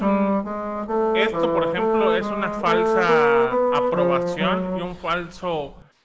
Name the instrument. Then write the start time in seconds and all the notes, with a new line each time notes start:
bassoon
0.00 G3
0.44 G#3
0.87 A3
1.32 E3
1.76 A3
2.19 G#3
2.65 A3
3.06 A#3
3.49 B3
3.93 F3
4.38 F#3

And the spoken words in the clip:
un, esto por ejemplo es una falsa aprobación y un falso